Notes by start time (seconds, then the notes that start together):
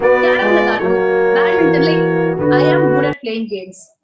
0.00 B3 F#4 D5
0.40 G#3 F4
0.78 F#3 A#3 F#4 C#5
1.57 E3
2.37 D3 B3 F#4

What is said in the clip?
कैरम लगा लो badminton like I am good at playing games